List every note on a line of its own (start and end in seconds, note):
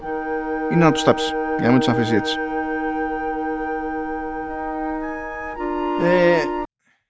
0.00 4.45 D#3
0.00 5.56 D#4
0.00 6.65 A#4
0.00 5.00 G5
4.45 5.56 D#4
5.00 5.55 G#5
5.55 6.65 D4
5.55 6.65 F4
5.55 6.65 A#5